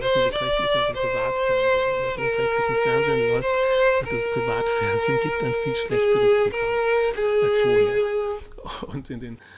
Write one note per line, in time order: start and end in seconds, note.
0.00 0.31 C5
0.31 0.93 D5
0.94 2.17 C5
2.17 3.40 A#4
3.41 4.03 C5
4.04 5.89 A#4
5.89 6.51 G#4
6.51 7.13 A#4
7.15 8.39 G#4